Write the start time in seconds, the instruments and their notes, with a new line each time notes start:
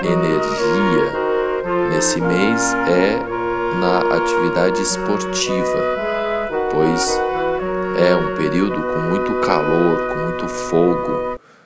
0.00 bassoon F#3, clarinet F#4, oboe A#4, flute D#5
0.29 bassoon G#3
0.57 bassoon A#3, clarinet F4, flute C#5
1.10 bassoon D#3, clarinet F#4, flute C5
1.63 bassoon F3, clarinet F4, oboe A4
1.93 clarinet D#4
2.17 bassoon A#2, clarinet C#4, oboe F4, flute A#4
3.26 clarinet F4, oboe A#4, flute C#5
3.85 bassoon A#3
4.89 bassoon F#3, clarinet F#4
5.41 bassoon B3, oboe B4, flute D#5
5.95 bassoon G#3, clarinet G#4, flute E5
6.49 bassoon D#3, clarinet F#4, flute F#5
6.79 bassoon C#3, oboe A#4
7.04 bassoon D#3, oboe B4
7.32 bassoon E3
7.59 bassoon F#3, oboe A#4, flute C#5
8.67 bassoon B2, oboe B4, flute D#5
10.83 bassoon B3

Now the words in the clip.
energia nesse mês é na atividade esportiva, pois é um período com muito calor, com muito fogo